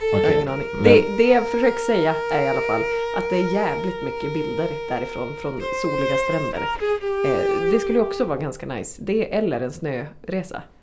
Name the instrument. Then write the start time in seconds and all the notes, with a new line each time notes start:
violin
0.00 A4
0.47 A#4
5.60 C5
6.55 A#4
6.79 G#4
7.00 G4